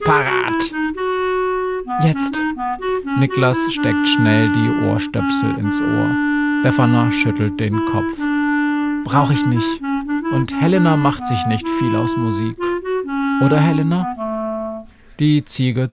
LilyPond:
\new Staff \with { instrumentName = "clarinet" } { \time 4/4 \tempo 4 = 129 gis'8 fis'8 e'8 dis'8 fis'2 | b8 cis'8 dis'8 b8 fis'8 cis'8 fis'8 e'8 | d'2. cis'4 | d'1~ |
d'8 e'4 d'2 cis'8 | d'8 e'8 cis'8 d'8 e'8 cis'8 d'4 | b4 e'2 f'8 fis'8 | cis'2 b8 a4. | }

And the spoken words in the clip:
parat? Jetzt. Niklas steckt schnell die Ohrstöpsel ins Ohr. Befana schüttelt den Kopf. Brauch ich nicht. Und Helena macht sich nicht viel aus Musik. Oder Helena? Die Ziege